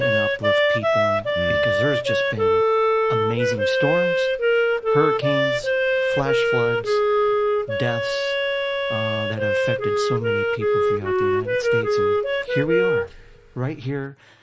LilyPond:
\new Staff \with { instrumentName = "clarinet" } { \time 4/4 \tempo 4 = 147 cis''4 d''4 e''4 d''4~ | d''4 cis''8. a'2~ a'16~ | a'16 b'8 c''2 ais'4 a'16~ | a'8. d''4 c''4. ais'8.~ |
ais'8. gis'2 cis''4~ cis''16~ | cis''2. c''4 | gis'4 ais'4 gis'4 fis'4 | b'8 ais'8 gis'4 cis''8 b'8 ais'4 | }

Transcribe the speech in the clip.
and uplift people because there's just been amazing storms, hurricanes, flash floods, deaths uh, that have affected so many people throughout the United States, and here we are, right here